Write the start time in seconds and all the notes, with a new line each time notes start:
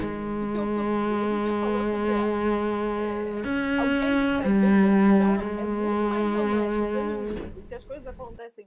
0.00 G#3
3.44 C#4
4.44 G3
5.39 G#3